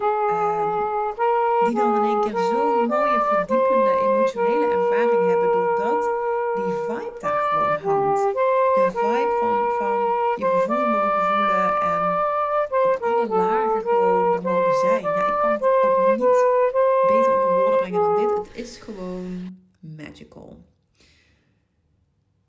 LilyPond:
\new Staff \with { instrumentName = "saxophone" } { \time 4/4 \tempo 4 = 104 gis'2 ais'4 gis'4 | ais'4 d''4 c''4. ais'8~ | ais'1~ | ais'8 d''4 g'4 c''4 ais'8~ |
ais'2 c''8 d''4.~ | d''2 c''8 ais'8 a'4 | ais'4 c''4 d''4 c''4 | b'4 c''2 gis'4 | }